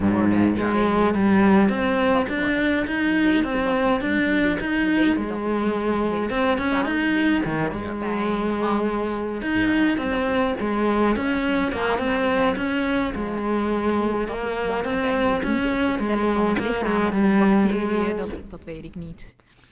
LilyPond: \new Staff \with { instrumentName = "cello" } { \time 4/4 \tempo 4 = 105 gis,4 gis4 g4 c'4 | d'4 dis'4 c'4 d'4 | dis'4 gis2 c'8 cis'8 | dis'4 dis8 gis2~ gis8~ |
gis8 dis'4 c'4 gis4 cis'8~ | cis'8 ais8 c'4 cis'4 gis4~ | gis4 ais4 c'4 cis'4 | gis4 ais8 gis8 g4 gis4 | }